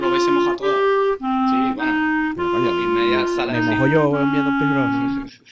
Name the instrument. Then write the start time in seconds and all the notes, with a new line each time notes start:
clarinet
0.00 F4
0.59 G4
1.19 C4
1.76 D#4
2.35 F4
3.50 D#4
4.08 C#4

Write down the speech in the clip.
lo ve se moja toda. Sí, bueno. Pero coño, Y media me, sala me de mojo yo viendo Pierce Brosnan.